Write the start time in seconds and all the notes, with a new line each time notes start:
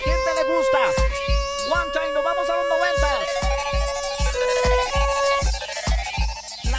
0.00 C5
1.10 C#5
4.34 B4
4.89 C#5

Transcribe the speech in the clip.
gente le gusta. One time, nos vamos a los 90. La